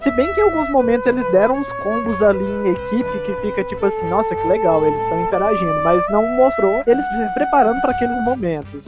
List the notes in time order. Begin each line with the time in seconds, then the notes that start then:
0.00 E5
0.77 B4
1.52 C#5
2.30 B4
3.80 A4
5.31 D5
6.07 E5
6.85 F#5